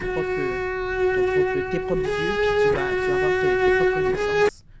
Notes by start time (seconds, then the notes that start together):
0.01 F#4
2.05 G#4
2.76 F#4
4.14 G#4